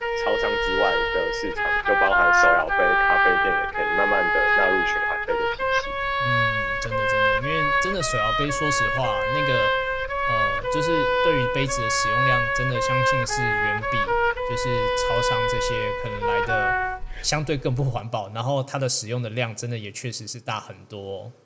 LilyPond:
\new Staff \with { instrumentName = "oboe" } { \time 4/4 \tempo 4 = 113 ais'2. gis'8 g'8 | f'4 g'2 gis'4~ | gis'2 ais'8 c''8 cis''4~ | cis''4 c''4 cis''4 dis''4 |
cis''4 c''2 cis''4 | b'2 cis''2 | c''4 gis'4 cis''8 ais'8 b'4~ | b'2~ b'8 ais'8 fis'4 | }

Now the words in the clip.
超商之外的市场，就包含手摇杯、咖啡店，也可以慢慢的纳入循环杯的体系。嗯，真的真的，因为真的手摇杯，说实话，那个呃，就是对于杯子的使用量，真的相信是远比就是超商这些可能来的相对更不环保，然后它的使用的量真的也确实是大很多。